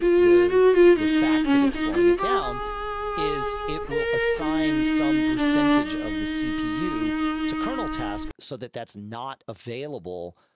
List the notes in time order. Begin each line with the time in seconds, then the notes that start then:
0.01 F4
0.50 F#4
0.74 F4
0.96 D#4
1.45 C#4
1.74 D#4
1.93 F4
2.18 G4
2.42 G#4
3.90 A#4
4.39 D#4
5.37 D4
5.84 D#4